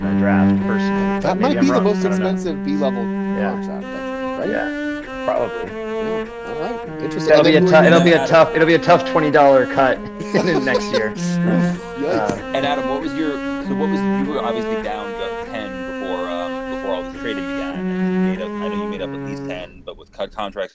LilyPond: \new Staff \with { instrumentName = "cello" } { \time 4/4 \tempo 4 = 98 g,4 g4 fis2 | g2~ g16 c'4 d'8.~ | d'16 c'8 ais8 a4 ais4 dis8.~ | dis16 f4 ais4 c'4 cis'8.~ |
cis'16 gis2 f4 ais8.~ | ais16 c'4 cis'4 g4 a8.~ | a16 ais4 c'2~ c'8. | cis'4 fis4 gis4 cis4 | }